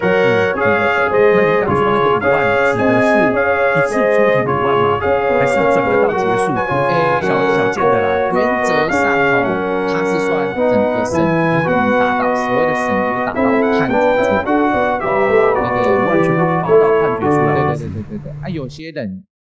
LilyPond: <<
  \new Staff \with { instrumentName = "trumpet" } { \time 4/4 \tempo 4 = 108 fis''4 f''4 dis''4 cis''4 | f''4 gis''4 f''4 dis''4 | cis''4 f''2 fis''8. gis''16~ | gis''4 fis''4 cis''4 dis''4 |
f''4 fis''2. | gis''4 fis''4 dis''2 | e''8 fis''8 g''4 fis''4 e''4 | d''2 cis''4 d''4 | }
  \new Staff \with { instrumentName = "horn" } { \time 4/4 cis''2 c''4 gis'4 | cis''4 dis''4 cis''4 c''4 | gis'4 cis''4. b'8 ais'8. b'16 | cis''8 b'8 ais'4 cis''4 b'8 ais'8 |
gis'4 ais'2 b'4~ | b'1 | a'4 b'4 a'8 d''8 b'4~ | b'2 a'2 | }
  \new Staff \with { instrumentName = "trombone" } { \time 4/4 ais'4 gis'2 f'4 | gis'1 | f'4 gis'4 cis'4 fis'4 | f'4 cis'4 fis'2 |
cis'2. dis'4 | e'4 fis'2. | e'4 d'8 e'8 fis'4 g'4 | fis'4 g'8 fis'8 e'4 fis'4 | }
  \new Staff \with { instrumentName = "tuba" } { \time 4/4 fis4 cis'4 gis4 cis4 | cis'4 c'4 cis'4 gis4 | cis4 cis'8 b8 ais8 gis8 fis4 | cis4 fis4 ais4 b4 |
cis'4 fis2 b4 | e4 b2. | c'4 b8 cis'8 d'8 b8 g8 a8 | b8 g8 e4 a4 d4 | }
>>